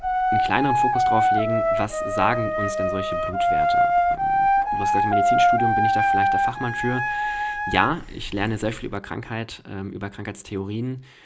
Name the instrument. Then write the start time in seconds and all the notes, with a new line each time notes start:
flute
0.00 F#5
0.48 G#5
0.93 F#5
1.37 E5
1.89 D#5
3.32 F5
4.16 G5
4.64 G#5
5.11 F5
5.57 G5
6.53 G#5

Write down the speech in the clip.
einen kleineren Fokus drauf legen, was sagen uns denn solche Blutwerte? Ähm, du hast gesagt, im Medizinstudium bin ich da vielleicht der Fachmann für. Ja, ich lerne sehr viel über Krankheit, ähm, über Krankheitstheorien,